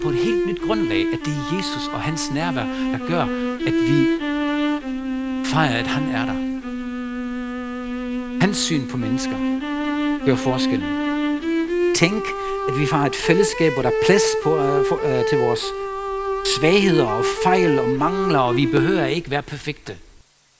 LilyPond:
\new Staff \with { instrumentName = "viola" } { \time 4/4 \tempo 4 = 100 f'4 e'4 d'2 | c'4 b4 e'4 d'4 | c'2. b4~ | b2. c'4 |
d'4 c'4 d'4 e'8 f'8 | g'2 a'8 b'8 a'4 | g'4 a'4 g'2 | f'8 g'8 a'4 g'8. f'16 e'4 | }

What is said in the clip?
på et helt nyt grundlag, at det er Jesus og hans nærvær, der gør, at vi fejrer, at han er der. Hans syn på mennesker gør forskellen. Tænk, at vi har et fællesskab, hvor der er plads på, øh, for, øh, til vores svagheder og fejl og mangler, og vi behøver ikke være perfekte.